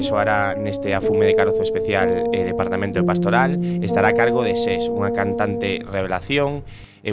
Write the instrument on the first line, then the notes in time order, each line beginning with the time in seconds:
tuba
0.00 C#4
1.02 A3
1.98 A#3
2.93 F3
3.88 A#3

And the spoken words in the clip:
soará neste afume de carozo especial eh, Departamento de Pastoral estará a cargo de SES, unha cantante revelación e